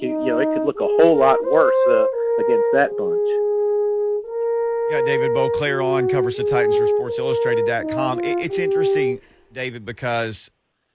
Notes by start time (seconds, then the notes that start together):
0.00 D#4
0.75 G#4
1.10 A#4
1.43 C5
2.12 A#4
2.85 G#4
4.23 A#4
5.65 F#4
6.33 G#4
7.05 A#4
7.79 D#4
8.11 F4
8.48 G4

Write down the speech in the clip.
you know it could look a whole lot worse uh, against that bunch. Got David Boclair on covers the Titans for Sports Illustrated.com. It's interesting, David, because